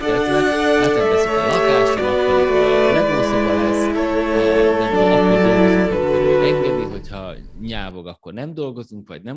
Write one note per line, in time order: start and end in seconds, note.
0.00 0.98 D4
0.00 0.26 A4
0.00 1.23 D5
0.00 1.00 F#5
0.26 0.51 F#4
0.51 1.48 A4
0.98 1.97 A3
0.98 1.96 E5
1.26 2.00 C#5
1.48 1.95 G4
1.95 2.48 B3
1.95 2.92 F#4
1.95 3.93 D5
2.02 3.93 B4
2.48 2.97 A3
2.92 4.89 E4
2.98 3.95 G#3
3.93 4.92 A3
3.93 6.88 A4
3.93 4.94 C#5
4.90 5.90 F#3
4.90 5.40 D4
4.90 5.91 D5
5.41 5.90 E4
5.91 6.89 D3
5.91 6.91 F#4
5.91 6.89 B4